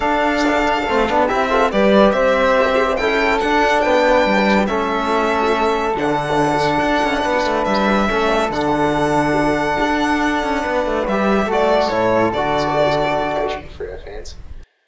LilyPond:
<<
  \new Staff \with { instrumentName = "violin" } { \time 4/4 \tempo 4 = 141 f''2. e''4 | d''4 e''2 g''4 | fis''4 g''2 e''4~ | e''2 fis''2~ |
fis''2 e''2 | fis''1~ | fis''2 e''4 d''4 | cis''4 d''2. | }
  \new Staff \with { instrumentName = "flute" } { \time 4/4 a'2. g'8 a'8 | b'4 c''2 a'4~ | a'4 b'2 a'4~ | a'1~ |
a'4 b'2 a'4~ | a'1~ | a'4 b'2 a'4~ | a'1 | }
  \new Staff \with { instrumentName = "trombone" } { \time 4/4 d'2 c'8 d'8 e'8 f'8 | g'2. e'4 | d'2. cis'4~ | cis'2 d'2~ |
d'2. cis'4 | d'1~ | d'2 g'4 fis'4 | e'4 fis'2. | }
  \new Staff \with { instrumentName = "cello" } { \time 4/4 d'2 a8 b8 c'4 | g4 c'2 cis'4 | d'4 b4 g4 a4~ | a2 d2 |
d'8 cis'8 b8 a8 g4 a4 | d2. d'4~ | d'8 cis'8 b8 a8 g4 a4 | a,4 d2. | }
>>